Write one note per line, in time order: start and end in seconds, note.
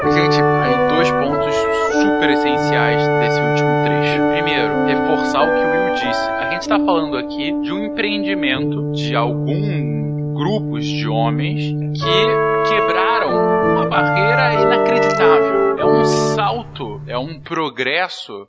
0.00 0.64 D3
0.00 1.26 F#4
0.00 0.65 A4
0.00 1.26 D5
0.64 1.27 B3
0.64 1.27 B4
1.26 1.91 C#4
1.26 1.89 E4
1.26 5.37 A4
1.26 1.90 E5
1.90 6.01 D4
1.90 2.53 D4
1.90 5.37 F#5
2.53 4.11 D3
4.15 4.72 D4
4.72 5.35 C4
5.38 6.01 B3
5.38 6.01 B4
5.38 6.64 G5
6.01 6.64 C#4
6.01 6.65 E4
6.01 14.53 A4
6.64 8.54 D4
6.64 12.01 D4
6.64 12.00 F#5
8.55 12.02 D3
12.00 13.27 A3
12.00 13.27 E4
12.00 13.26 C#5
13.27 13.58 F3
13.27 13.89 A3
13.27 13.90 D5
13.62 13.90 E3
13.89 14.53 D3
13.89 15.16 D4
13.89 14.54 F5
14.54 15.18 G3
14.54 15.17 A#4
14.54 15.77 E5
15.17 15.81 A3
15.17 15.79 C#4
15.17 15.48 A4
15.49 15.80 G4
15.77 16.46 D3
15.77 16.42 A3
15.77 16.43 F#4
15.77 16.40 D5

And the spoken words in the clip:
Gente, aí dois pontos super essenciais desse último trecho. Primeiro, reforçar o que o Will disse. A gente está falando aqui de um empreendimento de alguns grupos de homens que quebraram uma barreira inacreditável. É um salto, é um progresso.